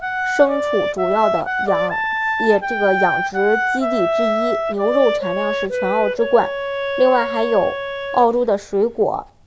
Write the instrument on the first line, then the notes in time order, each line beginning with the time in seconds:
clarinet
0.00 F#5
0.47 D5
0.96 E5
1.44 F#5
1.66 D5
1.89 A5
2.60 G5
3.33 F#5
3.80 E5
4.76 D5
5.20 C#5
5.69 B4
6.17 C#5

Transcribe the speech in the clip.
牲畜主要的养也这个养殖基地之一，牛肉产量是全澳之冠。另外还有澳洲的水果，